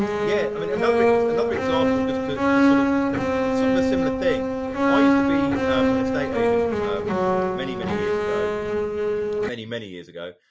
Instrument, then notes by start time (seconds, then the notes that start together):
double bass
0.00 G#3
0.77 A#3
1.57 C4
2.35 C#4
3.16 C4
4.74 C#4
5.54 C4
6.33 A#3
6.71 G#3
7.09 F#3
7.88 G#3